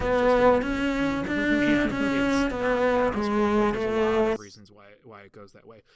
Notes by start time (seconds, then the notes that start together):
0.00 B3
0.62 C#4
1.27 D4
1.90 C#4
2.50 B3
3.14 G#3
3.74 A3